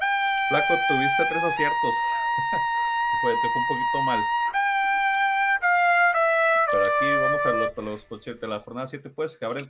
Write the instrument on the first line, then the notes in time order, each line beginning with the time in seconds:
trumpet
0.00 G5
1.31 G#5
1.57 A#5
4.53 G5
5.61 F5
6.13 E5
6.67 D5